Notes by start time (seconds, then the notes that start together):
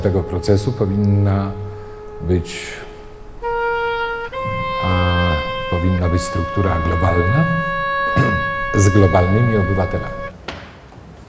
0.00 G#4
3.42 A#4
4.32 C5
6.02 C#5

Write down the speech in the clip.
tego procesu powinna być, a, powinna być struktura globalna z globalnymi obywatelami.